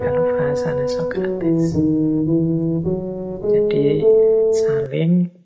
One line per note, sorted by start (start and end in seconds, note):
0.00 1.14 B3
1.14 1.41 F#3
1.41 1.70 E3
1.73 2.26 D#3
2.26 2.83 E3
2.84 3.41 F#3
3.42 3.99 G#3
4.01 4.86 A3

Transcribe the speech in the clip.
Kalau bahasanya Socrates. Jadi saling